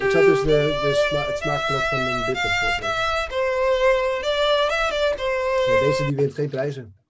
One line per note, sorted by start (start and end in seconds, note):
0.00 0.45 G4
0.48 1.40 D5
1.40 2.34 E5
2.34 2.80 F5
2.81 3.28 E5
3.30 4.23 C5
4.23 4.69 D5
4.69 4.90 E5
4.90 5.14 D5
5.18 6.10 C5